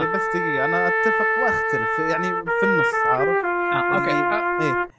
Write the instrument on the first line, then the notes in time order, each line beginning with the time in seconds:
trumpet
0.00 A4
2.46 A#4
2.92 A4
3.18 G4
3.43 F4